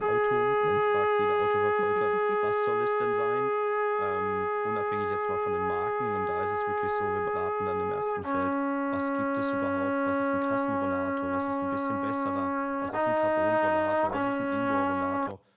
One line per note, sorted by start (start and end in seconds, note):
0.00 8.23 G#4
8.23 12.93 C#4
12.93 14.11 D#4
14.12 15.30 C#4